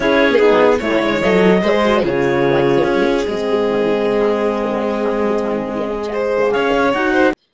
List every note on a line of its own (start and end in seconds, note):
0.00 0.39 C#4
0.00 0.37 E4
0.00 0.78 G#4
0.00 0.37 C#5
0.37 0.80 B3
0.37 0.80 D#4
0.37 0.78 G#4
0.78 1.01 A3
0.78 1.21 E4
0.78 1.60 C#5
0.78 1.20 C#5
1.01 1.22 G#3
1.20 1.62 F#3
1.20 1.63 A4
1.20 2.02 D#5
1.61 2.03 G#3
1.61 1.83 G#4
1.61 2.02 C5
1.84 2.04 F#4
2.03 2.83 C#3
2.03 3.26 F4
2.03 6.11 G#4
2.03 3.26 C#5
2.83 3.23 C#4
3.26 6.54 G#3
3.26 6.10 C4
3.26 6.51 D#5
6.10 6.92 G#4
6.10 6.53 C5
6.51 6.93 C#4
6.51 7.12 C#5
6.51 6.92 F5
6.93 7.33 D#4
6.93 7.33 F#4
6.93 7.33 F#5
7.12 7.33 C5